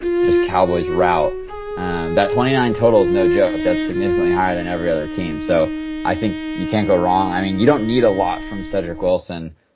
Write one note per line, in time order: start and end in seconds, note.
0.02 0.49 F4
0.49 1.47 F#4
1.48 2.94 G#4
2.94 3.42 F4
3.42 3.91 D#4
3.92 4.42 F4
4.42 9.09 D#4